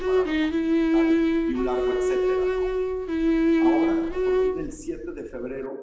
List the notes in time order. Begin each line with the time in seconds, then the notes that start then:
0.00 F#4
0.25 D#4
0.51 E4
1.55 F#4
3.08 E4
4.11 F#4